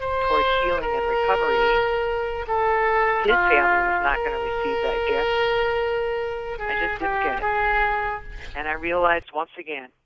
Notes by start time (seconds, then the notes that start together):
0.00 C5
0.81 A#4
2.47 A4
3.28 F4
4.13 A#4
6.58 G#4
7.00 G4
7.40 G#4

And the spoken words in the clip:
toward healing and recovery. His family was not going to receive that gift. I just didn't get it. And I realized once again,